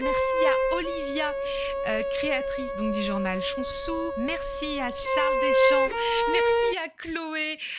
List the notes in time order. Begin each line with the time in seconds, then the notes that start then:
0.00 C5
0.83 C#5
5.04 C5
5.91 A#4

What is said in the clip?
Merci à Olivia, euh, créatrice du journal Chonsou. Merci à Charles Deschamps. Merci à Chloé